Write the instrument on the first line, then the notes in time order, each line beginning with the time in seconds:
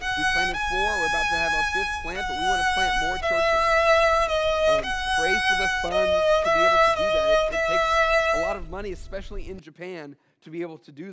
violin
0.00 F#5
0.53 G#5
2.15 F#5
3.22 E5
4.28 D#5
4.83 F#5
5.91 D#5
6.44 E5
6.95 D#5
7.52 E5